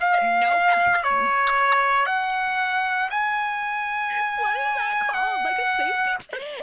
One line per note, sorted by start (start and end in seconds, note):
0.00 1.03 F5
1.03 2.05 C#5
2.05 3.09 F#5
3.10 5.13 G#5
5.13 6.16 F#5